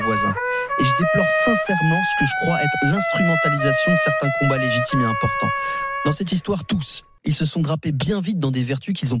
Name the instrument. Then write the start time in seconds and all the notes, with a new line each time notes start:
trumpet
0.00 C#5
0.35 B4
0.68 C#5
1.01 D#5
1.65 G#5
2.29 F#5
2.95 E5
3.58 D#5
4.23 E5
4.55 D#5
4.89 C#5